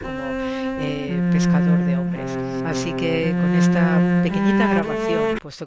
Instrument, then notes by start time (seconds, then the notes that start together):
cello
0.02 C4
1.08 F3
2.15 C3
3.21 F3
4.30 G3
4.83 A3